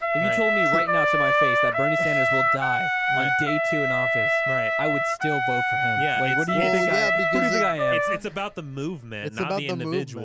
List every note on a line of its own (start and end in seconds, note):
0.00 0.86 E5
0.86 1.72 D5
1.73 2.59 E5
2.60 3.46 F#5
3.46 5.19 E5
5.19 6.47 F#5
6.47 7.76 E5
7.78 8.21 D5